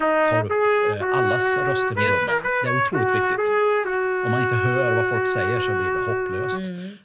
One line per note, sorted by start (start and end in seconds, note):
0.00 0.46 D#4
0.49 0.98 G#4
1.01 1.95 F#4
1.95 2.28 B4
2.28 2.40 A#4
2.43 2.65 B4
2.65 2.89 C#5
2.93 3.37 F#4
3.37 3.85 G#4
3.85 6.63 F#4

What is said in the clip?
tar upp eh, allas röster i Just rummet. Det. det är otroligt viktigt om man inte hör vad folk säger så blir det hopplöst. Mm.